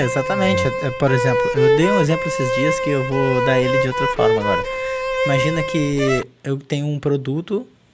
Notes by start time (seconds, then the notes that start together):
0.00 C5
1.06 B4
1.55 A4
1.80 B4
2.07 C5
3.11 B4
3.62 C5
3.90 B4
4.16 A4
4.40 B4
4.64 C5
5.98 D5
6.08 E5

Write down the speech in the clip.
É, exatamente. É, é, por exemplo, eu dei um exemplo esses dias que eu vou dar ele de outra forma agora. Imagina que eu tenho um produto,